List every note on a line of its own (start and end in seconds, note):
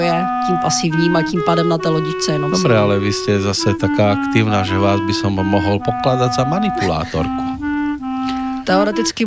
0.00 0.88 B3
0.88 1.32 D#4
1.32 1.76 G#4
1.76 3.54 F#4
3.57 3.78 E4
3.78 4.00 D4
4.01 4.44 C#4
4.44 4.66 B3
4.66 5.33 E4
5.33 5.77 D#4
5.77 7.10 B3
7.13 7.58 C4
7.58 7.98 D4
7.98 8.64 C4
8.65 8.88 D4
8.88 9.11 E4